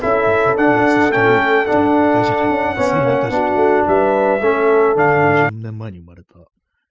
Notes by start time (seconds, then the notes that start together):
0.00 C#4 E4 A4 E5
0.56 D4 F#5
1.10 A3 C#4 G5
1.65 D4 F#5
2.49 C#4
2.74 B3 C#4 C#5
3.04 A#3
3.30 B3 D4 F#4
3.55 A3
3.87 G3 B4 E5
4.40 A3 C#4 A4
4.95 D3 D4 F5